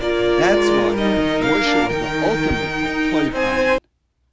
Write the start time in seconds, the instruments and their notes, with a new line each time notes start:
0.00 cello A#3, viola F4, violin A#4 D5
0.50 cello G#3
0.93 cello G3, viola D#4, violin D#5
1.17 cello D#3
1.41 cello A#3, violin F5
1.64 viola D4
1.88 cello D#3, viola D#4, violin G5
2.85 cello D#4
3.32 cello C4, violin C5 G#5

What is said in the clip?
And that's why Moshe was the ultimate Toiv Ayin.